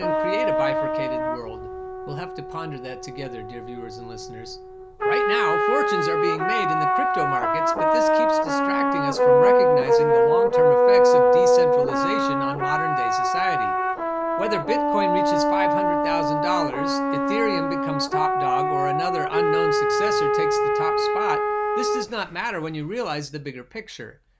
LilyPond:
\new Staff \with { instrumentName = "trombone" } { \time 4/4 \tempo 4 = 87 dis'2 fis'2~ | fis'2.~ fis'16 gis'8.~ | gis'4~ gis'16 fis'4. e'8 dis'8.~ | dis'16 cis'4 b4 ais4 b8.~ |
b4~ b16 cis'4 fis'4.~ fis'16~ | fis'16 e'4 d'2~ d'8.~ | d'16 cis'2 fis'4.~ fis'16 | gis'1 | }